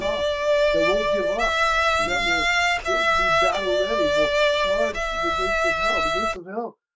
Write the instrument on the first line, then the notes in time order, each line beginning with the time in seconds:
violin
0.00 D5
1.38 E5
2.08 F5
2.84 E5
3.52 D5
4.94 E5